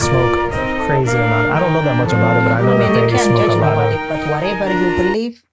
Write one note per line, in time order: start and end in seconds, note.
0.00 0.51 A#3
0.00 0.51 F4
0.00 0.77 A#4
0.00 0.49 D5
0.49 1.03 C4
0.49 1.02 D#4
0.49 1.01 D#5
0.77 1.03 A4
1.03 1.54 A#3
1.03 1.55 D4
1.03 2.04 A#4
1.03 1.55 F5
1.54 2.05 D#3
1.54 1.82 D#4
1.54 2.06 G5
1.82 2.07 D4
2.04 2.57 F3
2.04 2.58 C4
2.04 2.56 A4
2.04 2.59 F5
2.57 2.83 G3
2.57 3.09 G4
2.57 5.14 A#4
2.57 3.11 D#5
2.84 3.09 A3
3.09 3.61 A#3
3.09 3.61 F4
3.09 3.61 D5
3.61 4.12 D#3
3.61 4.65 D#4
3.61 4.39 G5
4.12 4.64 D#4
4.42 4.65 G#5
4.64 5.14 D4
4.64 5.14 F4
4.64 5.14 A#5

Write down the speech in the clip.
smoke a crazy amount. I don't know that much about it, but I know I mean, that you they smoke a lot nobody, of but whatever you believe,